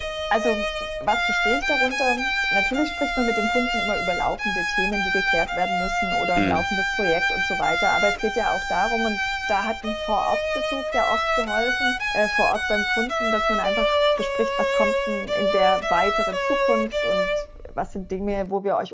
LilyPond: \new Staff \with { instrumentName = "violin" } { \time 4/4 \tempo 4 = 110 dis''2 f''4 g''8 gis''8 | g''4 f''2. | gis''4 g''4 f''2 | g''2 f''4 g''4~ |
g''2 dis''2 | e''4 fis''4 gis''4 fis''4 | e''4 d''4 cis''2 | d''4 e''4 cis''4 d''4 | }